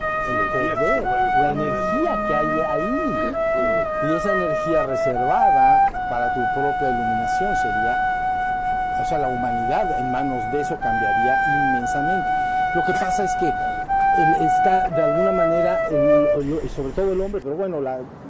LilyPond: \new Staff \with { instrumentName = "flute" } { \time 4/4 \tempo 4 = 117 dis''4. e''8 fis''4 dis''4~ | dis''2~ dis''8 e''4 dis''8~ | dis''4. e''8 fis''8 g''4 fis''8~ | fis''1~ |
fis''1~ | fis''4 g''2 fis''4~ | fis''2. g''4 | fis''4 e''2 d''4 | }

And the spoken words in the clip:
El Energía poder, la energía que hay ahí. Y esa energía reservada para tu propia iluminación sería o sea, la humanidad en manos de eso cambiaría inmensamente. Lo que pasa es que él está, de alguna manera, el- el- sobre todo el hombre, pero bueno, la,